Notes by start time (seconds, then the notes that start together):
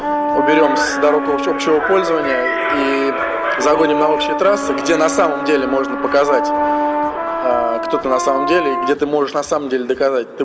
0.00 D4
0.88 C#4
1.80 E4
3.58 D4
4.43 C#4
6.23 D4
7.15 E4
8.05 F4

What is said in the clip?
уберем с дорог общего пользования и загоним на общие трассы, где на самом деле можно показать, а, кто ты на самом деле, и где ты можешь на самом деле доказать, ты